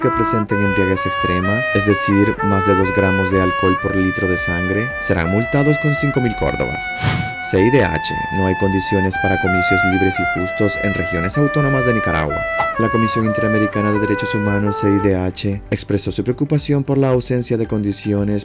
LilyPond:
\new Staff \with { instrumentName = "trumpet" } { \time 4/4 \tempo 4 = 127 e'4 b'4 cis''4 dis''4 | cis''8 b'8 a'4 b'4 cis''4 | d''2. e''4~ | e''4 fis''2. |
a''2.~ a''16 g''8. | f''4 g''8 f''8 e''2 | d''2 e''4 cis''4 | d''4 cis''8 b'4. a'4 | }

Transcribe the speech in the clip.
que presenten embriaguez extrema, es decir, más de 2 gramos de alcohol por litro de sangre, serán multados con 5.000 córdobas. CIDH. No hay condiciones para comicios libres y justos en regiones autónomas de Nicaragua. La Comisión Interamericana de Derechos Humanos, CIDH, expresó su preocupación por la ausencia de condiciones